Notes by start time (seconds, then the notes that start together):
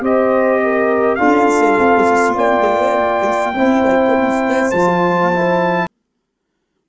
0.00 C4 G4 C5 D#5
0.63 A#4
1.15 D4 F4 A4 F5
1.78 C4
2.35 A#3 D5 G5
3.53 C4 E4 C5
4.71 F3 F4 A5
5.32 E4